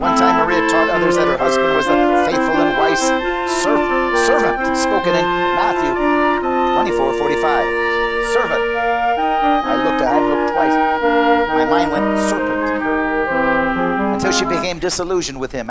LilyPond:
<<
  \new Staff \with { instrumentName = "flute" } { \time 4/4 \tempo 4 = 131 a'4 c''4. d''8 e''4 | f''4 g''2 a''4~ | a''4 g''2 a''4~ | a''4 ais''4 a''4 ais''4~ |
ais''2. f''4 | g''4 gis''4 ais''8 gis''8 g''4 | f''4 g''8 f''8 dis''4 c''4 | ais'4 c''4 gis'2 | }
  \new Staff \with { instrumentName = "oboe" } { \time 4/4 e'4 a'4. b'8 c''4~ | c''8 b'8 c''2. | d''2 c''2~ | c''4 d''4 dis''4 d''4~ |
d''1 | dis''2 ais'2~ | ais'2.~ ais'8 gis'8 | g'2. f'8 e'8 | }
  \new Staff \with { instrumentName = "clarinet" } { \time 4/4 c'4 e'4 f'4 g'4 | f'4 e'8 f'8 g'8 e'8 f'4~ | f'2 e'4 f'4~ | f'1~ |
f'2 ais'2~ | ais'4 dis'4 f'4 dis'4 | d'4 dis'8 d'8 dis'2~ | dis'4 c'2. | }
  \new Staff \with { instrumentName = "bassoon" } { \time 4/4 a2 f4 c'4 | d'4 c'8 d'8 e'8 c'8 f'8 e'8 | d'8 c'8 ais4 c'4 f4 | f'8 e'8 d'4 c'4 ais4~ |
ais1 | dis'8 d'8 c'4 d'4 dis'4 | ais4 dis4 g4 gis4 | dis4 e4 f8 g8 gis4 | }
>>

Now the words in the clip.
one time, Maria taught others that her husband was the faithful and wise servant, spoken in Matthew 24 45. Servant. I looked, I had looked twice. My mind went serpent. Until she became disillusioned with him.